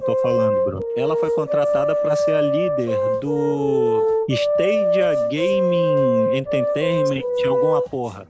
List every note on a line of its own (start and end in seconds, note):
0.00 0.71 C5
0.76 1.46 A#4
1.46 2.86 D5
2.86 3.22 C5
3.26 3.57 A#4
3.57 4.29 A4
4.29 5.36 D5
5.36 6.43 C5
6.45 6.80 D5
6.80 7.16 C5
7.19 7.87 B4